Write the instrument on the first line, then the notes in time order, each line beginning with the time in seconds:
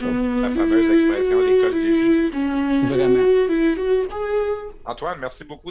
viola
0.00 B3
0.55 E4
1.14 F#4
1.72 E4
2.33 C#4
2.90 F#4
3.48 E4
3.76 F#4
4.10 G#4